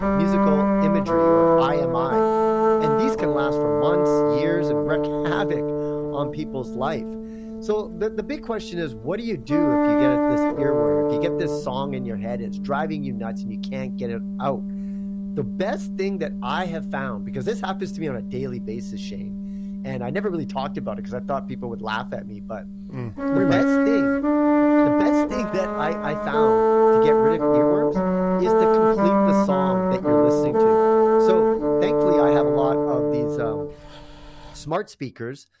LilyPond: \new Staff \with { instrumentName = "bassoon" } { \time 4/4 \tempo 4 = 57 g4 e4 a4 d4~ | d2 a2~ | a4 d'4 d4 g4~ | g1~ |
g1~ | g2 cis'4 d'4 | gis4 a4 d8 fis8 a8 g8 | fis8 d8 a4 d2 | }